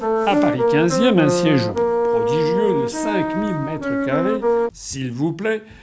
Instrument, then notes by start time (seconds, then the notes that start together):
bassoon
0.00 A3
0.29 D4
0.57 A#3
0.89 C4
1.14 F3
1.74 A#3
2.91 D#4
3.79 C#4
4.09 C4
4.41 A#3